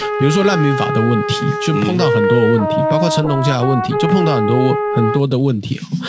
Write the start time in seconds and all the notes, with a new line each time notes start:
0.00 G#4
1.97 A#4
2.59 D#4
3.26 E4
3.60 F#4
3.90 G#4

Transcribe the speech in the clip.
比如说难民法的问题，就碰到很多的问题，包括陈同佳的问题，就碰到很多问很多的问题。